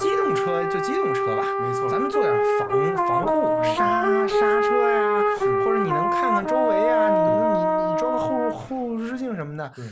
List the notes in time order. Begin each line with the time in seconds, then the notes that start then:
0.00 G4
2.12 G#4
2.69 G4
2.96 F4
3.24 D#4
3.76 F4
4.02 G4
4.30 G#4
5.40 G4
5.89 F4
6.43 D#4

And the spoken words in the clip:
机动车就机动车吧，没错。咱们做点防防护，刹刹车呀，是。或者你能看看周围啊，你能你你装个后后视镜什么的，